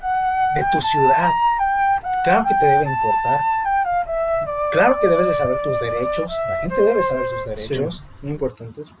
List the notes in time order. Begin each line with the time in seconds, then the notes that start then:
0.00 F#5
0.60 G5
0.82 A5
1.21 A#5
1.59 G5
2.03 F#5
2.43 G5
2.84 A5
3.64 G5
3.84 F5
4.05 E5
4.45 D5
6.27 E5
6.69 C5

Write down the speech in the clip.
de tu ciudad. Claro que te debe importar. Claro que debes de saber tus derechos. La gente debe saber sus derechos. Sí, muy importante.